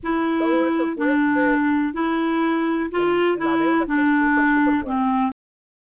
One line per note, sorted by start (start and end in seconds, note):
0.03 0.97 E4
0.97 1.93 D4
1.93 2.90 E4
2.91 3.37 F4
3.37 3.86 E4
3.86 4.83 D4
4.85 5.32 C4